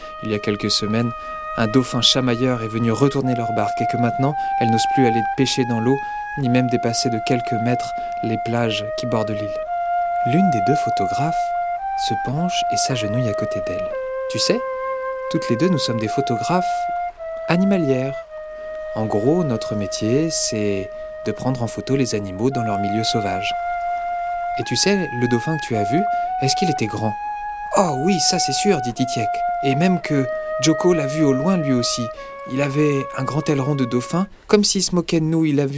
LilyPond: \new Staff \with { instrumentName = "flute" } { \time 4/4 \tempo 4 = 56 dis''2. f''4 | g''4 gis''4 f''2 | dis''4 f''2 g''8 f''8 | dis''4 c''2 f''4 |
e''4 dis''2.~ | dis''4 f''2 gis''4 | f''8 fis''8 gis''4 fis''4 f''4 | dis''2 cis''2 | }